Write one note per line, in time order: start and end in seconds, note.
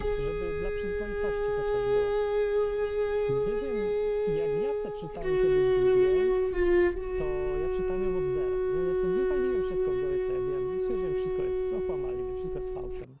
0.00 5.21 G#4
5.22 6.52 F#4
6.52 6.94 F4
6.94 13.03 F#4